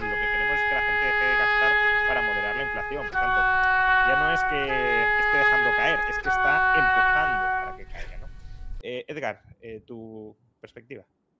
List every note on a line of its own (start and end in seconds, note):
0.00 3.12 G#4
3.12 4.68 F#4
4.68 6.23 G#4
6.24 7.80 F#4